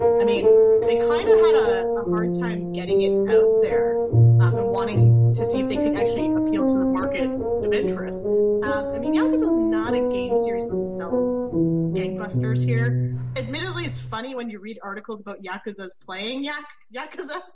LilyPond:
\new Staff \with { instrumentName = "tuba" } { \time 4/4 \tempo 4 = 146 ais4 a4 ais4 a4 | ais4 f2 g4 | a4 ais4 ais,4 ais4 | ais,4 ais8 c'8 d'8 ais8 dis'4 |
c'4 cis'8 c'8 ais8 gis8 fis4 | gis4 cis'4 dis'4 e'4 | b4 ais4 fis4 b4 | e4 fis4 b,2 | }